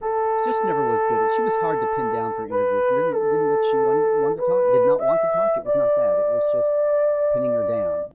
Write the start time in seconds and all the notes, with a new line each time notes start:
0.01 A4
2.50 B4
3.12 A4
4.38 B4
4.99 E5
5.65 D5